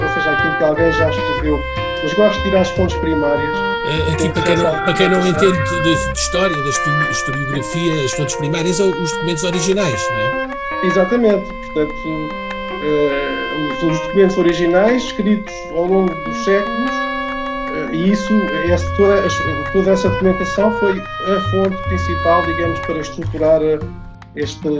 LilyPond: \new Staff \with { instrumentName = "oboe" } { \time 4/4 \tempo 4 = 83 g'4 a'8 b'8 c''2 | ais'2 a'8 g'4 c''8~ | c''8 d''2 c''4 ais'8~ | ais'4. c''4 cis''4 c''8~ |
c''1~ | c''2 cis''2~ | cis''4 c''4 cis''4. b'8 | cis''8 ais'8 dis''4 cis''2 | }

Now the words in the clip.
ou seja, aquilo que alguém já escreveu mas gosto de ir às fontes primárias. Uh, aqui, para quem, não, para quem não entende de, de, história, da historiografia, as fontes primárias são os documentos originais, não é? Exatamente. Portanto, uh, os, os, documentos originais escritos ao longo dos séculos, uh, e isso, esse, toda, toda essa documentação foi a fonte principal, digamos, para estruturar este,